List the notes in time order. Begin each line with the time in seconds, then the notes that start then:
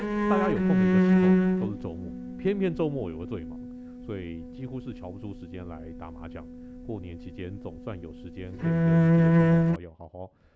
0.00 G#3
0.55 F#3
1.66 B3
8.62 E3